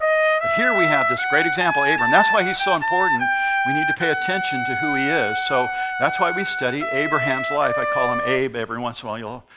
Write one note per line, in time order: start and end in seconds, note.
0.00 0.40 D#5
0.40 1.18 E5
1.18 1.58 F#5
1.59 1.98 G#5
1.98 2.37 A5
2.37 2.57 F#5
2.58 2.79 G5
2.80 3.19 A5
3.19 3.99 G5
3.99 6.80 F#5
6.80 7.60 E5
7.62 8.42 D5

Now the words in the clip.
But here we have this great example, Abram. That's why he's so important. We need to pay attention to who he is. So that's why we study Abraham's life. I call him Abe every once in a while.